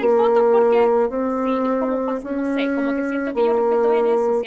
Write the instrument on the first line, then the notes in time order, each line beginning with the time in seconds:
bassoon
0.00 A#3
1.09 C4
2.23 C#4
3.34 A#3